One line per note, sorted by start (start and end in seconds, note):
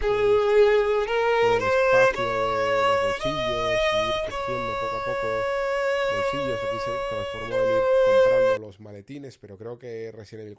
0.01 1.06 G#4
1.06 1.59 A#4
1.59 2.13 C5
2.14 3.19 C#5
3.19 4.27 D#5
4.30 7.50 C#5
7.50 8.57 C5